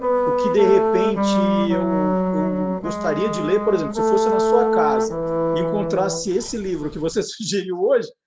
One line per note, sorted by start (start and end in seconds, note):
0.00 0.56 B3
0.56 1.12 A3
1.15 1.68 G3
1.68 2.81 F#3
2.82 3.94 G#3
3.94 5.07 A3
5.08 6.22 E3